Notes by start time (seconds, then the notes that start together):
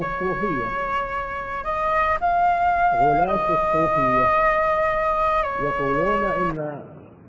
0.00 C#5
1.64 D#5
2.20 F5
3.27 D#5
5.42 C#5